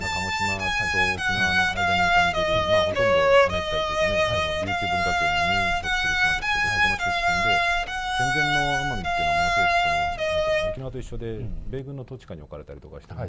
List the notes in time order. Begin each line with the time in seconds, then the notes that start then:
0.00 A5
0.59 G#5
1.17 F#5
1.76 F5
2.33 D#5
2.95 C#5
3.49 D#5
4.66 F5
5.83 F#5
6.41 G#5
6.98 F5
7.87 F#5
9.03 F5
10.17 D#5